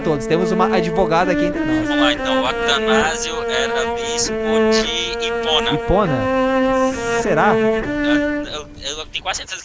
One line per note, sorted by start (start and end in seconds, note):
0.00 1.20 A3
1.23 1.53 D4
1.56 1.84 D#4
1.84 2.14 D4
2.17 2.45 C4
2.45 2.75 A#3
2.75 3.05 A3
3.05 4.25 A#3
4.27 4.84 A3
4.84 6.04 A#3
6.06 6.94 C4
6.94 7.24 A#3
7.24 7.84 A3
7.84 8.44 D4